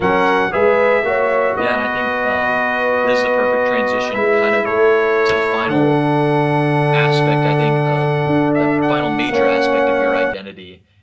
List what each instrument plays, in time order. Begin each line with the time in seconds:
0.00 tuba F#3, trombone C#4, horn A#4, trumpet F#5
0.51 tuba G#3, trombone G#4, horn B4, trumpet E5
1.03 tuba A#3, trombone F#4, horn C#5
1.56 tuba B3, horn B4, trumpet D#5
4.13 tuba G#3, trombone E4, trumpet E5
4.64 tuba A3, horn A4, trumpet C#5
5.67 tuba D3, trombone D4, trumpet F#5
8.26 tuba D4
8.54 trumpet E5
8.82 trumpet F#5
9.29 tuba A#3, trombone C#4, horn C#5